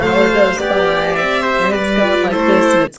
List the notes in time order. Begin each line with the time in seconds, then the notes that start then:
0.00 A3 A4 C5 F5
0.57 B3 G4 D5
1.14 C4 D5 E5
1.42 C5
1.71 G3 B4 D5
2.01 F4
2.30 A3 E4 A4 C5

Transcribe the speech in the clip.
hour goes by and it's going like this and it's